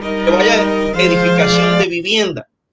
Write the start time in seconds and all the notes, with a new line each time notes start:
0.00 G3 D#4 A#4 D#5
0.93 F3 G#3 C5 F5
1.38 D5